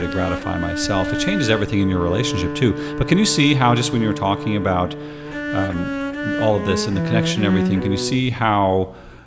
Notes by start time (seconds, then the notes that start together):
0.00 C#4
0.42 D4
1.65 D3
5.31 D4
5.73 C#4
6.14 D4
6.50 G#3
6.94 E3
7.34 F#3
7.78 B2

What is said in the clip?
to gratify myself. It changes everything in your relationship too. But can you see how just when you were talking about um, all of this and the connection and everything, can you see how